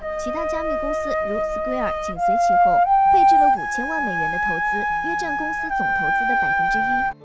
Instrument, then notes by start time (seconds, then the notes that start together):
flute
0.00 D#5
2.15 F5
2.84 G5
3.55 G#5
5.69 G5